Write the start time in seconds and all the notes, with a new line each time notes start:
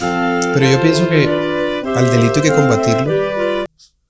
0.00 F3 C4 A4 F5
0.60 F4 C5
0.92 E4
1.20 D4 B4 D5
1.81 C4 G4 C5 E5
2.13 A#3
2.44 A3 C4 F5
2.76 E5
3.04 G3 G4 B4 D5
3.35 F4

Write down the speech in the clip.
Pero yo pienso que al delito hay que combatirlo